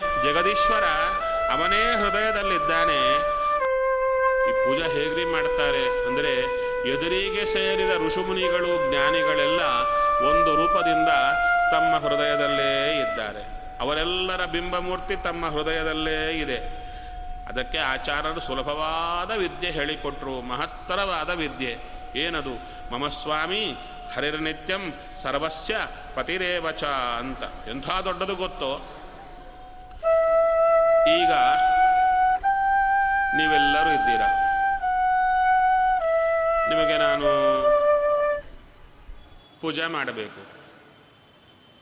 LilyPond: \new Staff \with { instrumentName = "flute" } { \time 4/4 \tempo 4 = 50 d''4 e''4 d''4 c''4 | b'2 a'4 c''4 | d''4 f''4 e''4 fis''4~ | fis''1~ |
fis''1~ | fis''1~ | fis''4 e''4 fis''4 g''4~ | g''4 fis''4 e''4 d''4 | }